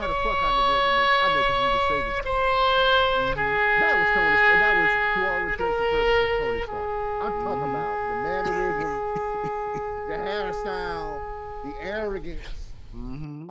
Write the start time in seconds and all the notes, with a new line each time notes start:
0.00 C#5
2.24 C5
3.36 G#4
5.59 A#4
6.67 G#4